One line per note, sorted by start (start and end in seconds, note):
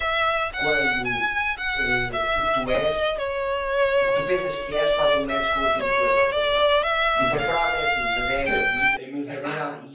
0.00 0.52 E5
0.53 1.04 F#5
1.04 1.56 G#5
1.57 2.10 F#5
2.12 2.65 E5
2.67 3.18 D#5
3.18 4.71 C#5
4.71 5.24 D5
5.28 5.80 E5
5.80 6.32 C#5
6.32 6.83 D5
6.83 7.35 E5
7.38 8.43 F5
8.45 8.97 G5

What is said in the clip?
quando eh, o que tu és, o que tu pensas que és, faz um match com aquilo que tu és na realidade. Tipo, Ok. a frase é assim, mas é. Percebo, mas, é- mas é verdade.